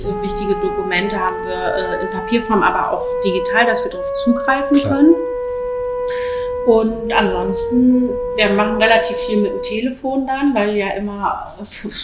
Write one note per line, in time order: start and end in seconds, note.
0.02 0.97 G#4
0.97 2.93 A4
2.95 3.91 B4
3.91 4.89 C#5
4.92 6.89 B4
6.89 7.87 A#4
7.89 9.84 B4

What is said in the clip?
wichtige Dokumente, haben wir in Papierform, aber auch digital, dass wir darauf zugreifen Klar. können. Und ansonsten, wir machen relativ viel mit dem Telefon dann, weil ja immer